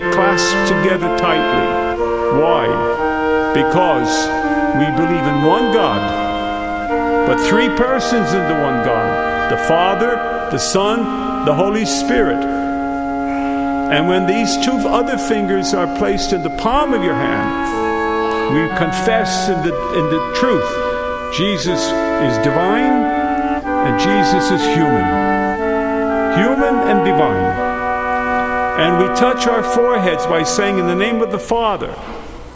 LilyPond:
<<
  \new Staff \with { instrumentName = "flute" } { \time 4/4 \tempo 4 = 61 c''4 f''4 d''4 g''4~ | g''2 f''4. dis''8~ | dis''1 | f''1~ |
f''4 gis''2 fis''4 | d''2 e''4 fis''4 | g''4 fis''4 e''4 fis''4 | d''1 | }
  \new Staff \with { instrumentName = "oboe" } { \time 4/4 a'4 c''4 ais'2~ | ais'4 c''2 ais'4 | g'2. gis'4~ | gis'1~ |
gis'4 cis''2. | b'2 a'2 | g'4 a'4. g'8 fis'4~ | fis'1 | }
  \new Staff \with { instrumentName = "clarinet" } { \time 4/4 f'2. dis'4~ | dis'2. d'4 | ais2. c'4 | cis'1~ |
cis'4 e'2 fis'4~ | fis'2 e'4 d'8 cis'8 | d'2 cis'2 | b1 | }
  \new Staff \with { instrumentName = "bassoon" } { \time 4/4 f8 g8 a4 ais4 dis4 | dis'8 d'8 c'8 ais8 gis4 ais4 | dis2. gis4 | cis1~ |
cis4 cis'4 a4 fis4 | b2 cis'4 d'4 | b4 a8 g8 a4 ais4 | b1 | }
>>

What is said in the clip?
clasp together tightly. Why? Because we believe in one God, but three persons in the one God the Father, the Son, the Holy Spirit. And when these two other fingers are placed in the palm of your hand, we confess in the, in the truth Jesus is divine and Jesus is human. Human and divine. And we touch our foreheads by saying, In the name of the Father,